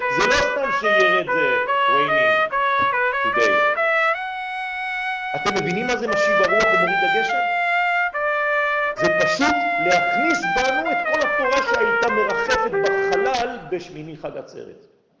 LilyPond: \new Staff \with { instrumentName = "trumpet" } { \time 4/4 \tempo 4 = 144 b'4. cis''8 dis''4 b'4 | cis''4 dis''4 cis''4 b'8 cis''8 | d''4 e''4 fis''2~ | fis''2~ fis''8 d''4 e''8~ |
e''8 g''4 f''2 d''8~ | d''4. dis''4 f''4.~ | f''4 g''4 f''8 dis''8 d''8 c''8 | ais'4 c''8 ais'8 a'8 g'4. | }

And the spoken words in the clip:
זה לא סתם שירד זה raining today. אתם מבינים מה זה משיב הרוח ומוריד הגשם? זה פשוט להכניס בנו את כל התורה שהייתה מרחפת בחלל בשמיני חג עצרת.